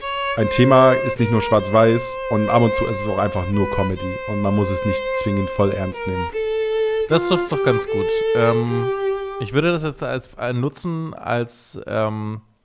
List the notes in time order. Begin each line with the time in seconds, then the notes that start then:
0.00 C#5
0.37 C5
1.17 A#4
1.58 C5
3.52 B4
3.95 C5
5.92 A#4
6.33 A4
7.09 F4
7.51 G4
7.87 A4
8.68 G4